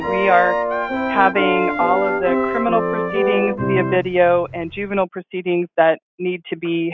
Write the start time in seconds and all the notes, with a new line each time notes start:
0.00 A#3 F4 D5 A#5
0.69 G5
0.88 C4 E4 C5
1.13 A#4
1.32 D4 F4 A4 F5
1.78 B3 D4 G4
2.23 C4 E5
2.66 F3 A4 D5
3.11 G3 B3 G4
3.34 F4
3.56 C3 G3 E4 C5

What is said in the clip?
We are having all of the criminal proceedings via video and juvenile proceedings that need to be